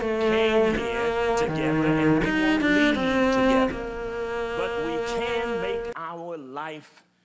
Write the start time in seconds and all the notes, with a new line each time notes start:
0.00 A3
0.76 A#3
1.47 D#3
2.24 D#4
2.60 D4
2.95 C4
3.71 A#3